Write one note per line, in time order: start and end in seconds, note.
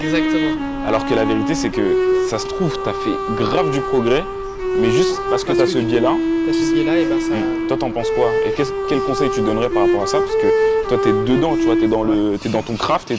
0.00 0.57 D#4
0.57 1.71 C#4
1.72 2.30 F#4
2.31 4.59 G4
4.59 5.14 F#4
5.14 5.42 G4
5.46 5.71 F4
5.71 7.99 E4
7.99 8.56 A4
8.56 9.71 G4
9.71 9.99 F4
10.00 10.28 G4
10.28 10.83 A4
10.83 11.26 G4
11.31 11.45 F4
11.46 12.03 E4